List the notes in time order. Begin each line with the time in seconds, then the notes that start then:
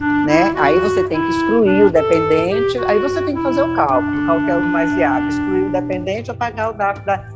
0.00 D4
0.27 E4
0.54 F#4
1.10 E4
1.63 D4
1.93 A4
2.48 G4
2.75 F#4
3.32 E4
3.87 D4